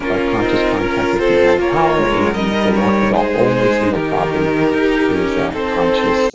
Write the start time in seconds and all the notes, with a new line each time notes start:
0.00 A#3 C#4 F4 A#4
0.39 C4 D#4
0.77 C#4 F4 A#4
1.18 C4 A4 C5
1.58 A#3 A#4 C#5
1.97 G#3
2.33 G3 D#4 D#5
2.75 C#5
3.13 G#3 G#4 C5
3.93 D#3 G4 A#4
4.73 D#4
5.12 C#4
5.52 C4 A4 C5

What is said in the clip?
a conscious contact with my higher power, and the one, the only single problem is uh, conscious